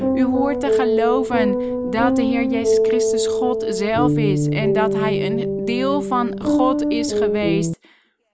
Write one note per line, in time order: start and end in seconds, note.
0.00 0.32 C4
0.32 0.64 B3
0.64 1.30 A3
1.31 1.97 B3
1.97 2.61 C4
2.61 3.93 A3
3.95 4.60 D3
4.60 6.41 G3
6.43 7.08 D4
7.08 7.41 G#3
7.41 7.74 E3